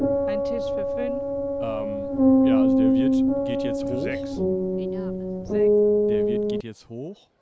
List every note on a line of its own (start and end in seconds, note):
0.00 2.16 C#4
2.16 3.27 C4
3.27 4.36 C#4
4.36 5.47 F#3
5.49 6.60 G#3